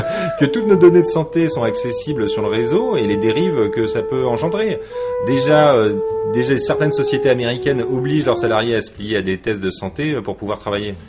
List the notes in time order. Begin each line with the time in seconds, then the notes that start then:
0.00 E5
0.38 A4
1.24 B4
2.05 A4
4.89 B4
5.73 A4
6.53 G#4
7.38 F#4
8.20 F4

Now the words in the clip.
que toutes nos données de santé sont accessibles sur le réseau et les dérives que ça peut engendrer. Déjà, euh, déjà certaines sociétés américaines obligent leurs salariés à se plier à des tests de santé pour pouvoir travailler.